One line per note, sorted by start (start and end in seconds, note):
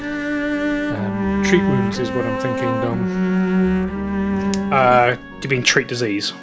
0.00 0.96 D4
0.96 1.93 G3
1.94 2.91 C4
2.91 3.88 F#3
3.88 4.85 G3